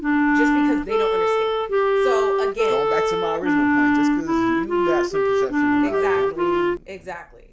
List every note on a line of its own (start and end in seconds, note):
0.00 0.85 D4
0.87 1.69 A4
1.69 2.53 G4
2.55 3.40 A4
3.41 4.23 D4
4.23 4.66 E4
4.66 5.09 F4
5.10 5.49 G4
5.49 5.90 D4
5.90 6.32 G4
6.35 6.77 F4